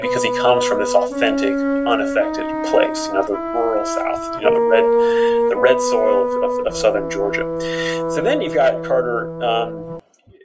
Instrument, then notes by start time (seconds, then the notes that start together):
bassoon
0.00 B3
1.09 C#4
2.18 D#4
3.32 E4
4.42 A#3
5.53 B3
6.67 E3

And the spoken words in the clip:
Because he comes from this authentic unaffected place, you know, the rural South, you know, the red, the red soil of, of, of southern Georgia. So then you've got Carter um,